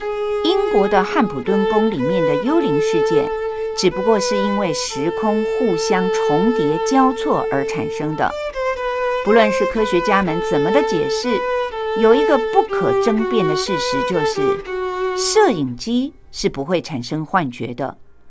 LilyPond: \new Staff \with { instrumentName = "violin" } { \time 4/4 \tempo 4 = 123 gis'2. a'4 | b'4 a'2. | b'2 a'2~ | a'1~ |
a'4 d''8 c''8 b'4 c''4 | b'4 a'2 b'4 | a'2 g'4 fis'4 | b'4 a'8 g'8 fis'2 | }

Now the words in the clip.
英国的汉普顿宫里面的幽灵事件，只不过是因为时空互相重叠交错而产生的。不论是科学家们怎么的解释，有一个不可争辩的事实就是，摄影机是不会产生幻觉的。